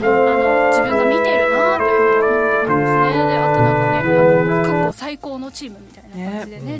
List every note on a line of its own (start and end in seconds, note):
0.00 0.88 A3
0.00 0.44 C4
0.00 0.88 C5
0.00 0.90 F5
0.44 0.87 D4
0.87 1.77 G#3
0.87 2.66 E4
0.87 1.78 B4
0.87 1.79 E5
1.77 2.66 A3
1.77 4.02 A4
1.77 2.21 C5
2.21 2.66 D5
2.66 3.56 D3
2.66 3.11 F4
2.66 3.12 C5
3.12 4.03 D4
3.12 4.91 B4
3.57 4.00 B2
4.00 4.89 E3
4.00 4.47 B3
4.00 4.91 G#4
4.47 4.69 E4
4.69 4.91 D4